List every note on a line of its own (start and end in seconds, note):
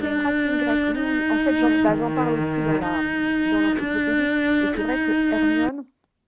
0.00 0.95 D4
0.95 1.88 D#4
1.88 2.82 D#3
2.82 3.77 D#4
3.79 4.74 D4
4.76 5.69 D#4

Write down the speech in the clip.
C'est une racine grecque, oui, oui. En fait, j'en bah, parle aussi dans, la, dans l'encyclopédie. Et c'est vrai que Hermione,